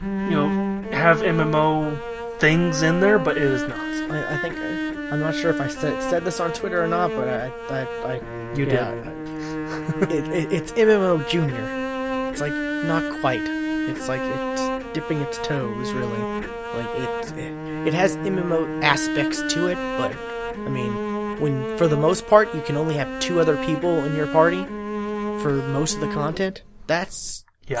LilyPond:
\new Staff \with { instrumentName = "cello" } { \time 4/4 \tempo 4 = 73 g4 a4 ais4 c'4 | d'8 dis'8 f'8 dis'8 d'4 c'8 ais8 | a4 ais4 ais,4 dis4~ | dis4 ais4 c'4 d'4 |
dis'4 c'4 ais4 gis4 | ais4 dis2 dis'8 d'8 | c'8 ais8 gis4 a4 ais4 | c'4 cis'4 gis4 ais8 gis8 | }